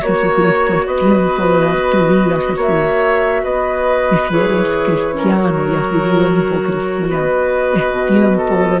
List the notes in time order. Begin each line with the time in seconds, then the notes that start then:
0.00 A#3 F#4 C#5
0.86 B3 B4 D#5
2.56 A#3 C#5 E5
3.43 B3 B4 D#5
4.31 E3 G#4 C#5
5.13 C#4 A#4
5.35 F#3 F#4
7.08 B3 B4 D#5
7.91 B2
8.37 A4